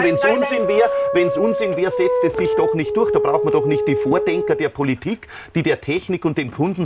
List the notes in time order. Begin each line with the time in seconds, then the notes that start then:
0.00 C#5
1.88 B4
2.32 A4
2.82 G#4